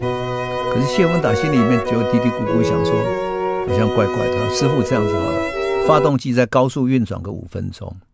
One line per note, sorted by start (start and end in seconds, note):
0.00 0.61 B2
0.00 2.43 F#4
0.00 1.23 B4
0.00 0.92 D#5
0.61 1.22 B3
0.92 1.22 E5
1.22 1.83 A#3
1.22 1.85 C#5
1.22 1.54 F#5
1.55 1.84 E5
1.83 2.45 B3
1.83 3.03 B4
1.83 2.45 D#5
2.44 3.03 E3
2.44 3.05 G#4
2.44 3.68 C#5
3.03 3.65 F#3
3.03 4.92 F#4
3.03 3.65 A#4
3.66 4.58 B3
3.66 5.51 B4
3.66 4.88 D#5
4.58 4.88 A#3
4.88 5.19 G#3
4.88 5.51 E4
4.88 6.09 E5
5.19 5.80 C#4
5.51 6.09 G4
5.51 5.82 A#4
5.82 6.09 B3
5.82 6.09 B4